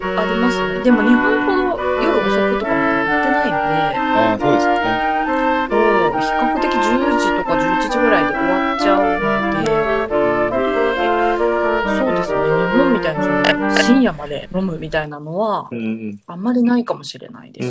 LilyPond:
<<
  \new Staff \with { instrumentName = "flute" } { \time 4/4 \tempo 4 = 137 cis''2 b'2 | d''2 e''4 fis''4 | g''4 a''4 f''4 g''4 | a''4 ais''4 g''4 a''4 |
ais''4 a''4 g''2 | f''4 e''8 f''16 g''16 e''4 d''4 | e''4 f''4 d''4 dis''4 | d''8 c''4. d''4 ais'4 | }
  \new Staff \with { instrumentName = "oboe" } { \time 4/4 ais'2 fis'2 | b'2 a'2 | ais'4 c''4 ais'2 | c''4 d''4 ais'4 c''4 |
ais'4 c''4 d''4 e''4~ | e''8 d''4. cis''4 a'4 | c''2 ais'4. a'8 | ais'2 a'4 g'4 | }
  \new Staff \with { instrumentName = "clarinet" } { \time 4/4 fis'2 d'2 | fis'4 g'4 e'4 d'4~ | d'4 dis'4 f'4 dis'4~ | dis'4 f'4 dis'4 f'4~ |
f'4 dis'4 d'4 e'4 | f'8 a'8 ais'8 e'8 a'8 g'8 f'4 | g'4 f'2 dis'8 f'8 | g'4 f'4 d'2 | }
  \new Staff \with { instrumentName = "bassoon" } { \time 4/4 fis2 b,2 | b8 a8 g4 cis'4 d'4~ | d'4 c'4 d'4 dis'4 | c'4 ais4 dis'2 |
d'4 c'4 b4 cis'4 | d'4 g4 a4 d4 | c'8 ais8 a4 ais8 a8 g8 f8 | dis4 f4 fis4 g4 | }
>>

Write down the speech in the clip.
ありますね。でも日本ほど夜遅くとかまでやってないんで、ああ、そうですよね。そう比較的10時とか11時ぐらいで終わっちゃうので、うんあんまり、そうですね、日本みたいにその深夜まで飲むみたいなのはうんうんあんまりないかもしれないでうん。